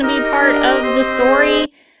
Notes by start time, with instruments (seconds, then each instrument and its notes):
0.00 bassoon D#4, viola G4, trumpet A#4, clarinet D#5
0.40 bassoon D4
0.82 bassoon C4, trumpet C5
1.23 viola G#4